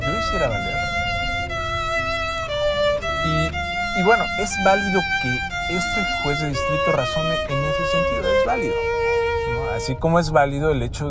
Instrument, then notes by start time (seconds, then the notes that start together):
violin
0.00 E5
0.50 F5
1.48 E5
2.48 D5
3.02 E5
3.52 F5
4.50 G5
5.49 F5
6.53 C#5
6.97 D#5
7.49 C#5
8.22 C5
8.48 A#4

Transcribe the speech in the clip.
yo hiciera valer y, bueno, es válido que este juez de distrito razone en ese sentido, es válido. Así como es válido el hecho